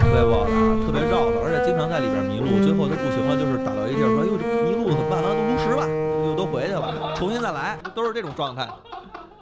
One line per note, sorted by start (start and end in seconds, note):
0.00 0.46 A#3
0.46 0.94 A3
0.99 1.47 A#3
1.47 1.91 B3
1.91 2.40 C4
2.44 2.93 G3
2.94 3.92 C4
3.92 4.39 A3
4.39 4.88 A#3
4.89 7.80 D#3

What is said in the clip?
特别不好打，特别绕腾，而且经常在里边迷路，最后都不行了，就是打到一地儿说：“哎呦，这迷路了怎么办？咱录炉石吧。”这就又都回去了， 重新再来，都是这种状态。